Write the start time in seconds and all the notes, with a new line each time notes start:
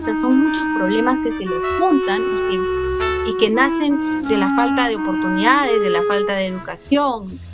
0.00 D#4
1.43 F#4
3.51 E4
3.86 D#4
4.21 C#4
4.92 D#4
5.62 G#4